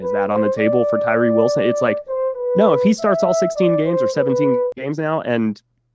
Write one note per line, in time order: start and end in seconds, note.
0.00 0.28 B4
0.28 0.56 C5
0.56 2.05 D5
2.07 2.34 C5
2.34 2.94 B4
2.98 3.55 E5
3.55 3.85 D5
3.85 4.13 C5
4.13 4.72 B4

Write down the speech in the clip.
Is that on the table for Tyree Wilson? It's like, no, if he starts all 16 games or 17 games now and